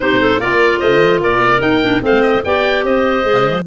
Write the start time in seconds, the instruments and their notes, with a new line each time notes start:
0.00 tuba C4, clarinet D#4 G4, oboe C5
0.21 clarinet A4
0.38 tuba A#3, clarinet F4 A#4, oboe D5
0.79 tuba A3, clarinet C5, oboe D#5
1.20 tuba A#3, clarinet A#4, oboe D5
1.58 clarinet D#4, tuba D#4, oboe G5
1.82 clarinet D4
2.01 tuba A3, clarinet C4 C5, oboe F5
2.22 oboe D#5
2.44 tuba B3, clarinet G4 D5, oboe G5
2.84 tuba C4, clarinet C5, oboe D#5
3.23 tuba G#3, clarinet G#4